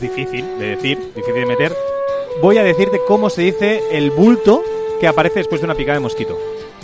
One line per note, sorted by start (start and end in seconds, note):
0.00 1.12 F#4
1.15 1.69 B4
1.69 2.25 C#5
2.26 3.38 B4
3.39 6.75 A4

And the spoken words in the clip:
difícil de decir, difícil de meter, voy a decirte cómo se dice el bulto que aparece después de una picada de mosquito.